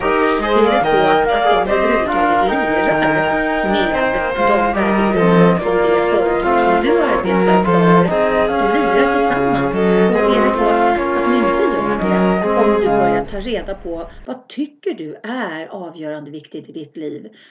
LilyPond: <<
  \new Staff \with { instrumentName = "flute" } { \time 4/4 \tempo 4 = 145 dis''4. f''8 g''4 f''4 | dis''4 f''4 g''2~ | g''2~ g''8 f''4 dis''8~ | dis''4. d''4. dis''8 f''8~ |
f''8 cis''4 ais'4 c''4 dis''8~ | dis''8 f''2. dis''8~ | dis''4. f''4 cis''4.~ | cis''4 dis''2 f''4 | }
  \new Staff \with { instrumentName = "violin" } { \time 4/4 ais'4 c''8 d''8 dis''4 d''4 | c''4 ais'2.~ | ais'4. c''2 ais'8~ | ais'8 a'4 f'2~ f'8~ |
f'4. ais'4 a'4 gis'8~ | gis'2.~ gis'8 a'8~ | a'8 gis'8 fis'8 f'2~ f'8~ | f'4 ais'4 gis'2 | }
  \new Staff \with { instrumentName = "trombone" } { \time 4/4 g'4 gis'4 ais'4. gis'8 | g'4 f'4 dis'2~ | dis'2~ dis'8 f'4 g'8~ | g'8 c'4 ais2 c'8~ |
c'8 ais8 c'8 cis'8 dis'8 f'4 dis'8~ | dis'8 cis'2.~ cis'8~ | cis'8 c'2 cis'4.~ | cis'2 c'4 gis4 | }
  \new Staff \with { instrumentName = "cello" } { \time 4/4 dis'4 gis4 dis4 ais4 | c'4 d'4 dis'4 dis4 | dis'4 d'8 c'8 ais8 gis4 g8~ | g8 f4 ais2 a8~ |
a8 ais4 fis4 f4 c'8~ | c'8 cis'2 cis4 fis8~ | fis8 gis4 a4 ais4.~ | ais8 gis8 fis4 gis4 cis4 | }
>>